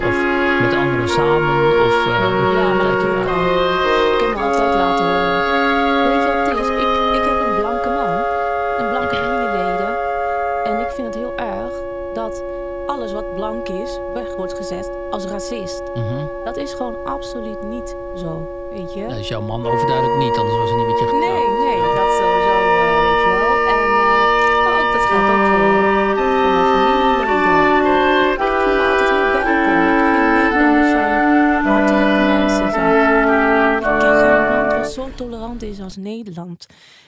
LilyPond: <<
  \new Staff \with { instrumentName = "flute" } { \time 4/4 \tempo 4 = 55 cis''2. dis''4 | f''2 dis''4 f''4~ | f''2 gis''2~ | gis''1~ |
gis''2 ais''2~ | ais''1 | a''2 g''2 | fis''4 e''2 d''4 | }
  \new Staff \with { instrumentName = "oboe" } { \time 4/4 gis'4 ais'2 c''4 | cis''2 dis''4 cis''4~ | cis''1~ | cis''1~ |
cis''1 | d''1 | dis''4 d''8 c''8 b'4 a'4~ | a'4 b'4 a'8 g'8 fis'4 | }
  \new Staff \with { instrumentName = "clarinet" } { \time 4/4 f'2 fis'2 | gis'1~ | gis'2 f'2~ | f'1~ |
f'1~ | f'2. g'4~ | g'4 fis'4 g'4 e'4 | d'2 cis'4 a4 | }
  \new Staff \with { instrumentName = "bassoon" } { \time 4/4 cis'4 ais4 fis4 f8 dis8 | cis4 cis'4 c'4 cis'4~ | cis'1~ | cis'1~ |
cis'2 ais2~ | ais2. g4 | c'4 d'4 e'4 cis'4 | d'4 g4 a4 d4 | }
>>